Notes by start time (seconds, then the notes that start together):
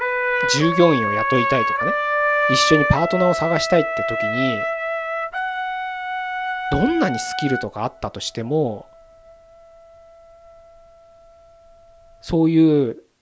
0.00 B4
0.60 C#5
1.77 D5
2.95 E5
5.32 F#5
7.66 E5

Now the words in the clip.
従業員を雇いたいとかね。一緒にパートナーを探したいって時にどんなにスキルとかあったとしてもそういう